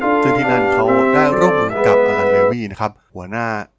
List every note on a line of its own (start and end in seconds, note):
0.00 0.45 D4
0.00 0.41 F4
0.00 0.43 A4
0.00 0.85 F5
0.41 0.87 B3
0.41 0.84 D4
0.41 1.28 G4
0.86 1.71 C4
0.86 1.29 C4
0.86 1.29 E5
1.29 1.72 F#3
1.29 1.70 A4
1.29 1.69 D5
1.69 2.53 G#3
1.69 2.53 B3
1.69 2.53 B4
1.69 2.53 E5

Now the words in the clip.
ซึ่งที่นั่นเขาได้ร่วมมือกับอลันเลวีนะครับหัวหน้า